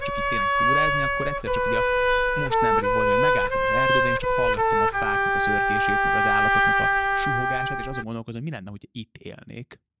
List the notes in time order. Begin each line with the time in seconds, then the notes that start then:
0.00 C#5
1.46 B4
2.50 A4
2.82 B4
3.50 C5
4.21 B4
4.57 A4
4.92 G4